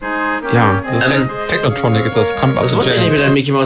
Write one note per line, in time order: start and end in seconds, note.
0.00 0.40 G#3
0.00 0.42 D#4
0.00 0.42 G#4
0.00 0.43 C5
0.40 0.82 A#3
0.40 0.83 C#4
0.40 0.82 G4
0.40 0.84 C#5
0.82 1.04 C4
0.82 1.26 C4
0.82 1.24 G#4
0.82 1.68 D#5
1.07 1.26 D#4
1.26 1.68 G#3
1.26 2.11 G#4
1.26 1.69 C5
1.68 1.90 C#4
1.68 2.95 C#5
1.68 2.53 F5
1.90 2.11 C4
2.11 2.33 A#3
2.11 2.93 A#4
2.33 2.55 G#3
2.55 2.95 F#3
2.55 3.35 D#5
2.93 3.35 G#3
2.93 3.14 G#4
2.93 3.35 C5
3.20 3.35 F#4